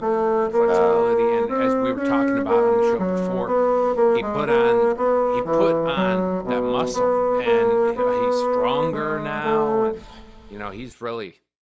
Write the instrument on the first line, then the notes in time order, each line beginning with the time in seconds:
bassoon
0.00 A3
0.52 A#3
1.48 C4
1.95 C#4
2.47 A#3
2.98 F#3
3.46 B3
3.95 A#3
4.21 G#3
4.46 A#3
4.96 B3
5.44 E3
5.95 F#3
6.43 B2
6.93 B3
7.44 A#3
7.95 B3
8.91 G#3
9.42 A3